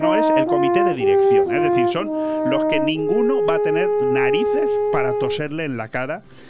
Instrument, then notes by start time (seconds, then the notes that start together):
horn
0.00 D#4
0.46 F4
0.98 G4
1.46 F4
1.97 D#4
2.94 G#4